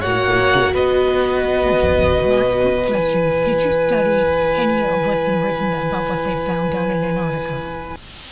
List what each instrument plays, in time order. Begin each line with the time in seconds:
0.00 cello A#3, viola F#4, violin C#5 F#5
0.73 cello B3, violin B4 D#5
2.21 cello B2
2.90 cello E3, viola E4, violin G#5